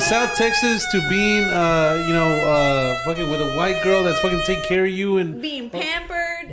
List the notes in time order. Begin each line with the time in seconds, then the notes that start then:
0.00 G#5
0.80 F#5
1.60 E5
3.15 D#5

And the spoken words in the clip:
South Texas to being, uh, you know, uh, fucking with a white girl that's fucking taking care of you and being pampered.